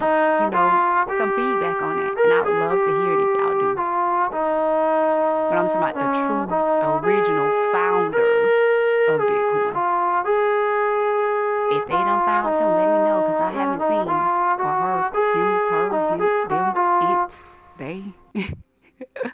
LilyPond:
\new Staff \with { instrumentName = "trombone" } { \time 4/4 \tempo 4 = 111 dis'4 f'4 g'2 | ais'8 gis'8 g'2 f'4 | dis'2. cis'4 | dis'4 gis'2 ais'4~ |
ais'4 gis'4 f'4 gis'4~ | gis'2 f'4 dis'4~ | dis'4 cis'8 dis'8 f'4 fis'4 | gis'4. dis'8 gis'8 fis'8 f'4 | }